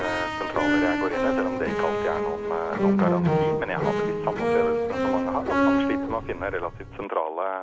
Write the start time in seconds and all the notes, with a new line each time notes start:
0.00 D#4
0.57 D4
1.10 C4
1.66 G#3
2.77 G3
3.00 F3
3.26 D#3
3.83 G#3
4.38 A#3
4.91 C4
5.49 C#4